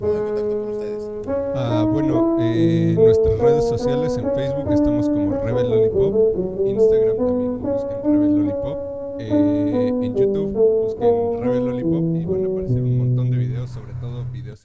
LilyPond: \new Staff \with { instrumentName = "tuba" } { \time 4/4 \tempo 4 = 142 gis2. cis'4 | dis'4 e'4 e4 a4 | ais4 b4 cis'4 d'4~ | d'8 cis'8 b8 a8 g8 a8 fis8 g8 |
a4 b4 cis'4 d'4 | cis'2 d'4 b4 | g4 a4 ais4 b4 | e4 fis4 b,2 | }